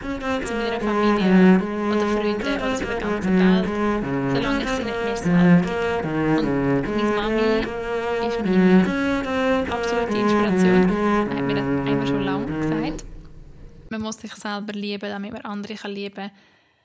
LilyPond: \new Staff \with { instrumentName = "cello" } { \time 4/4 \tempo 4 = 149 cis'8 c'8 ais4 gis4 fis4 | gis2 cis'8 c'8 ais8 gis8 | fis4 gis4 cis4 cis'8 c'8 | ais4 f4 ais4 dis4 |
cis4 gis4 a4 ais4~ | ais4 fis4 cis'4 c'4 | ais4 gis4 fis4 gis4 | cis2. dis4 | }